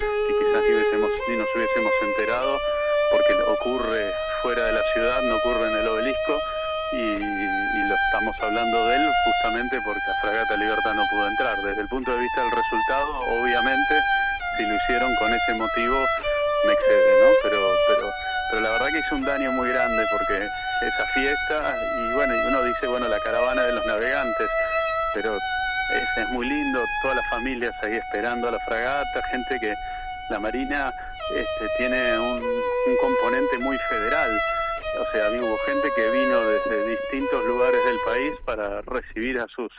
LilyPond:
\new Staff \with { instrumentName = "violin" } { \time 4/4 \tempo 4 = 50 gis'4 c''4 d''4 dis''4~ | dis''2 g''4 f''4 | g''2 a''4 g''4 | f''4 e''8 d''8 c''8 d''8 fis''4 |
e''4 fis''4 e''4 dis''4 | e''4 fis''4 gis''4 fis''4~ | fis''2 dis''4 b'4 | e''4 dis''8 cis''4. b'4 | }